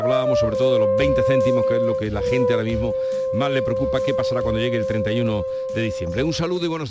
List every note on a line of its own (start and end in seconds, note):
0.00 0.25 D#5
0.25 0.51 D5
0.51 2.09 C5
2.13 2.64 B4
2.64 6.84 C5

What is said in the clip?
hablábamos, sobre todo de los 20 céntimos, que es lo que la gente ahora mismo más le preocupa, qué pasará cuando llegue el 31 de diciembre. Un saludo y buenos